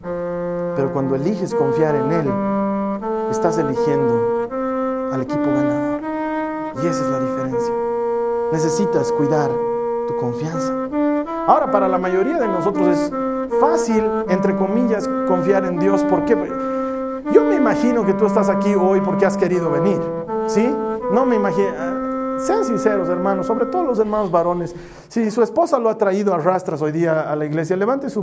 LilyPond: \new Staff \with { instrumentName = "bassoon" } { \time 4/4 \tempo 4 = 80 f2 ais8 a8 g4 | a4 ais4 c'4 d'4 | dis'4 c'4 ais2~ | ais2 c'8 d'8 e'8 c'8 |
f'8 e'8 d'8 c'8 ais8 a8 g4 | c'4 d'4 c'4 d'4 | g2 e4 a4 | b4 c'2. | }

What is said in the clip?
Pero cuando eliges confiar en Él, estás eligiendo al equipo ganador. Y esa es la diferencia. Necesitas cuidar tu confianza. Ahora, para la mayoría de nosotros es fácil, entre comillas, confiar en Dios. ¿Por qué? Yo me imagino que tú estás aquí hoy porque has querido venir. ¿Sí? No me imagino. Sean sinceros, hermanos, sobre todo los hermanos varones. Si su esposa lo ha traído a rastras hoy día a la iglesia, levante su